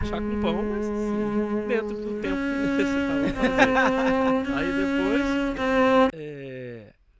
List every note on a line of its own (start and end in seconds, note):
0.01 2.23 G#3
2.23 3.34 C#4
3.35 4.44 C4
4.44 5.56 C#4
5.57 6.10 C4